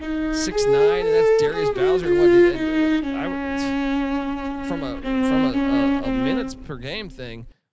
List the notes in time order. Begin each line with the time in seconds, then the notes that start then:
0.00 D#4
0.51 G#4
1.01 A4
1.52 G#4
1.75 F#4
2.04 F4
2.54 D#4
3.02 C#4
5.03 C4
5.52 C#4
6.02 C4